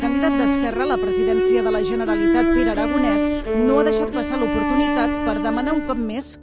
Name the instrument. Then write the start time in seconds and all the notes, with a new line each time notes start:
viola
0.00 C#4
0.70 F#4
2.06 E4
2.75 D4
3.45 A3
4.12 D4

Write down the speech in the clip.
candidat d'Esquerra a la presidència de la Generalitat, Pere Aragonès, no ha deixat passar l'oportunitat per demanar un cop més